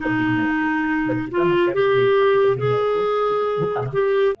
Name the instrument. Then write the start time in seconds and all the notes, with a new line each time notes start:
clarinet
0.00 D#4
1.30 F4
1.72 G4
2.57 G#4
3.92 G4